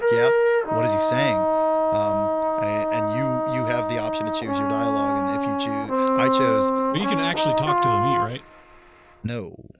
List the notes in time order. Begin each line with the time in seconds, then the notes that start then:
0.00 A#4
0.64 D#4
4.45 C#4
5.88 C4
7.02 C#4
7.34 D#4
7.66 F4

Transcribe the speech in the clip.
"Yeah, what is he saying?" Um, and and you you have the option to choose your dialogue, and if you choose, I chose But you can actually talk to the meat, right? no.